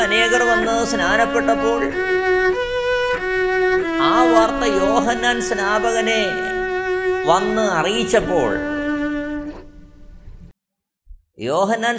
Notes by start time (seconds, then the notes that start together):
0.00 F4
0.65 C#4
1.93 F#4
2.53 B4
3.17 F#4
3.81 E4
4.44 C#4
5.05 F#4
8.24 D4